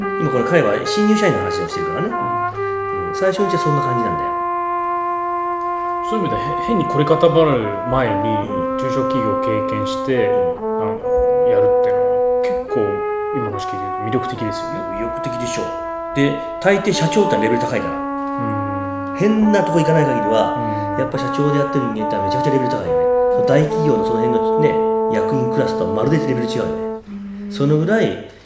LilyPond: \new Staff \with { instrumentName = "trombone" } { \time 4/4 \tempo 4 = 71 g'4 gis'4 g'8 f'8 g'4 | f'1~ | f'4 e'8 d'8 c'2 | b8 a8 b2 gis'4 |
fis'4 e'2. | d'4 cis'2 d'4~ | d'4 cis'4 d'4 b4 | a1 | }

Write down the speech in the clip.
今これ彼は新入社員の話をしてるからね、うん、最初のうちはそんな感じなんだよそういう意味でへ変にこれ固まる前に中小企業を経験して、あのやるっていうのは結構今の話聞いてると魅力的ですよね。魅力的でしょう。で大抵社長ってのはレベル高いから。うん。変なとこ行かない限りは、うん。やっぱ社長でやってる人間ってめちゃくちゃレベル高いよね、その大企業のその辺のね役員クラスとはまるでレベル違うよね、そのぐらい、